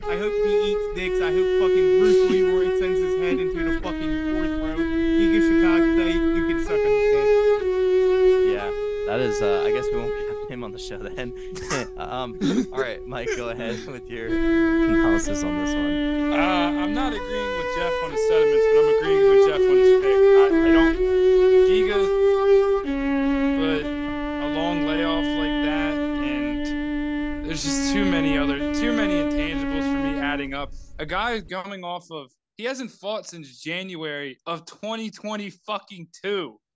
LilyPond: \new Staff \with { instrumentName = "viola" } { \time 4/4 \tempo 4 = 63 gis'4 fis'2~ fis'8. e'16 | dis'4 e'2 gis'4 | fis'4 gis'2 fis'4~ | fis'2. e'4 |
d'2 b'4 a'4 | g'8 fis'8 g'8 e'8 fis'4 g'4 | cis'4 d'2.~ | d'4 cis'4 d'4 cis'4 | }